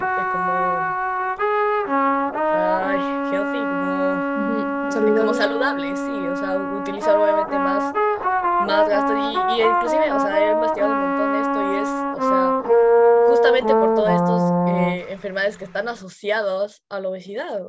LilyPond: \new Staff \with { instrumentName = "trombone" } { \time 4/4 \tempo 4 = 128 fis'2. gis'4 | cis'4 dis'4 cis'2~ | cis'1~ | cis'2. dis'4 |
cis'4 gis'8 fis'8 f'8 dis'8 cis'4 | fis'8 f'8 dis'8 cis'8 dis'4 cis'4~ | cis'2 c'4 ais4~ | ais4 a4 f2 | }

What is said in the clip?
eh, como ay, healthy, como, saludable. como saludable, sí, o sea, utilizar obviamente más, más gastos y, y inclusive, o sea, he investigado un montón de esto y es, o sea, justamente por todas estas eh, enfermedades que están asociadas a la obesidad.